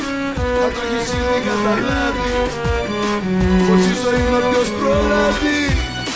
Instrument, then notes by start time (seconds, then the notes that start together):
cello
0.00 C#4
0.35 B3
0.72 A#3
1.06 B3
1.42 G#3
1.80 C#4
2.15 B3
2.49 A#3
2.86 G#3
3.21 F#3
3.94 B3
4.65 G#3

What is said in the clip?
Να το έχεις ήδη καταλάβει. Πως η ζωή είναι όποιος προλάβει.